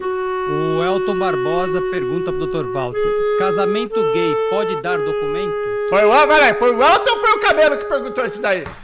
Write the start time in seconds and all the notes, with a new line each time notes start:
0.00 F#4
2.90 G#4
3.89 A4
4.83 G#4